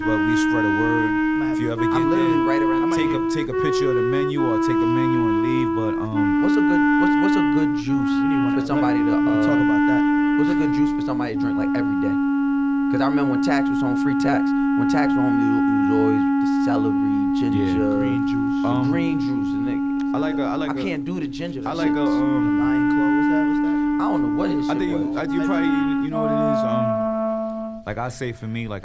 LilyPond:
\new Staff \with { instrumentName = "clarinet" } { \time 4/4 \tempo 4 = 69 dis'2 e'2 | fis'4 e'2 d'4~ | d'4 cis'4 d'2~ | d'4 cis'2.~ |
cis'1~ | cis'1~ | cis'4 d'2.~ | d'4 cis'4 a2 | }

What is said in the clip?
but we spread a word. Have- If you ever get I'm literally there, right around the take a corner. take a picture of the menu or take a menu and leave. But um, What's a good what's what's a good juice We need one for in LA. somebody to We uh, talk about that. What's a good juice for somebody to drink like every day? Because I remember when Tax was on free tax. When Tax was home, he was, always the celery, ginger, Green juice. the Um, green juice. And it, I like a I like I a- can't do the ginger. I like shit a is- the um. lion claw. What's that? What's that? I don't know what his I shit think you, was. I, you probably you, you know what it is. Um, like I say for me, like